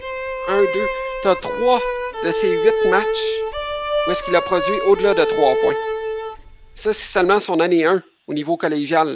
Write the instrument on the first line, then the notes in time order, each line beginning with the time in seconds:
violin
0.00 C5
1.42 B4
2.12 A4
3.52 D5
4.22 C#5
4.94 A4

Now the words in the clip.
un, deux, tu as trois de ses huit matchs où est-ce qu'il a produit au-delà de trois points. Ça, c'est seulement son année 1 au niveau collégial.